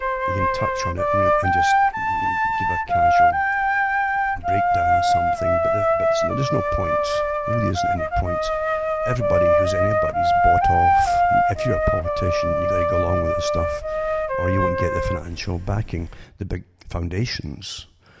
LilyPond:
\new Staff \with { instrumentName = "flute" } { \time 4/4 \tempo 4 = 126 c''2 d''4 g''4 | a''2 f''4 g''4~ | g''4~ g''16 f''2 e''8.~ | e''4~ e''16 d''2~ d''8.~ |
d''16 f''8 dis''16 f''16 dis''2 d''8.~ | d''16 dis''4 f''4 g''4 f''8.~ | f''16 dis''4 d''2~ d''8.~ | d''4 dis''4 c''2 | }